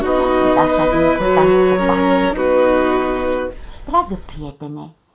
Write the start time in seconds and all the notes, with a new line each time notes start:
0.00 B3 D#4 F#4 D#5
0.64 B4
0.90 E4
1.18 F#3 F#4 C#5
1.78 C#4 A#4
2.32 B3 D#4 F#4 B4